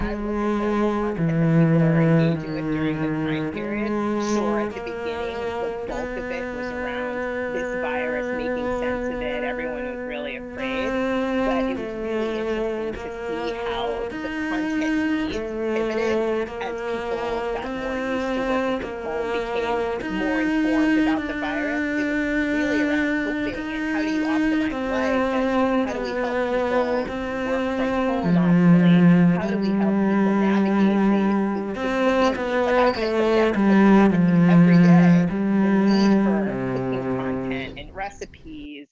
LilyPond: \new Staff \with { instrumentName = "cello" } { \time 4/4 \tempo 4 = 51 gis4 e4 dis4 gis4 | ais4 b2.~ | b4 c'4 a4 ais4 | dis'4 a4 ais4 c'4 |
ais4 dis'4 d'2 | dis'4 c'4 b4 c'4 | f4 g2 c'8 b8 | a8 g8 f4 g4 c4 | }